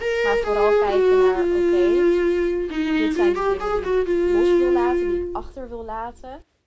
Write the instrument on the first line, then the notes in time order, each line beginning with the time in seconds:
viola
0.00 A#4
0.43 G#4
0.89 F#4
1.34 F4
2.70 D#4
3.15 F4
3.35 G4
3.60 G#4
3.83 F#4
4.05 F4